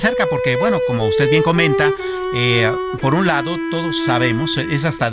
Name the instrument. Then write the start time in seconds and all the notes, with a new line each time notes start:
violin
0.00 B4
1.00 A4
1.54 G4
1.99 F#4
3.00 E4